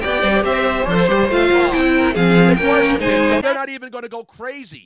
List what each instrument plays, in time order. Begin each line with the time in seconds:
0.00 cello B3, viola G4, violin D5 G5
0.22 cello G3
0.43 cello C4, violin C5 E5
0.86 cello F3, viola A4, violin C5
1.07 cello G3, viola G4
1.29 cello A3, viola F4, violin F5
1.51 cello A#3
1.71 cello C4, viola E4, violin G5
1.96 violin A#4
2.13 cello F3, viola C4, violin G#4 F5
2.55 cello A#3, viola C#4, violin A#4 G5
2.98 cello G#3, viola D#4, violin C5 G#5